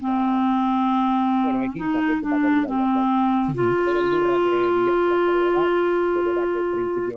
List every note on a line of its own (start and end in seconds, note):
0.00 1.77 C4
1.77 2.21 D#4
2.21 2.66 D4
2.66 3.54 C4
3.54 7.12 F4